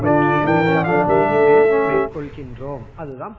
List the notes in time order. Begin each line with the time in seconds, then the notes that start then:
0.00 D3 D4 F4 D5
0.43 E3 A#4 G5
0.66 C#4
0.84 F3 D4 A4 F5
1.07 G3 A#4 E5
1.28 A3 A4
1.68 C#4
1.89 G4